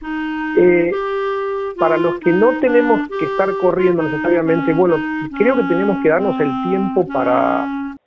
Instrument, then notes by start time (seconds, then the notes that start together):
clarinet
0.01 D#4
0.89 G4
1.75 F4
2.20 D#4
2.63 D4
3.08 G4
3.75 F4
3.96 D#4
4.43 C#4
4.85 D#4
5.29 C#4
6.15 C4
7.06 C#4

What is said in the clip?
eh, para los que no tenemos que estar corriendo necesariamente, bueno, creo que tenemos que darnos el tiempo para,